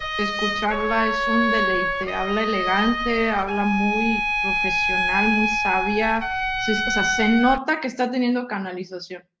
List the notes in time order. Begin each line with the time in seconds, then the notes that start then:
0.00 D#5
0.69 C#5
2.06 D#5
3.47 G#5
6.20 F#5